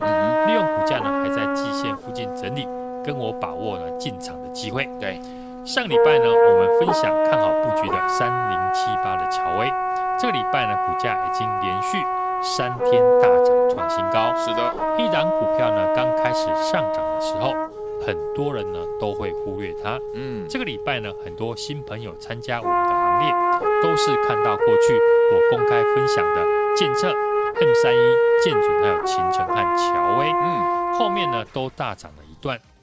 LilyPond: \new Staff \with { instrumentName = "trombone" } { \time 4/4 \tempo 4 = 61 dis'4 cis'4 b2~ | b2 ais4 dis'4 | fis'1~ | fis'4 b4 e'4 dis'4~ |
dis'2 gis'2~ | gis'2. f'4 | gis'4 ais'4 gis'2 | ais'4 gis'8 fis'8 f'2 | }